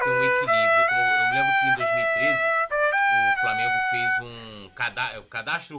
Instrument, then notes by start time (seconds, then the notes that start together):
trumpet
0.00 B4
0.46 E5
0.88 F#5
1.32 G5
1.79 E5
2.70 D5
2.92 G5
3.36 F#5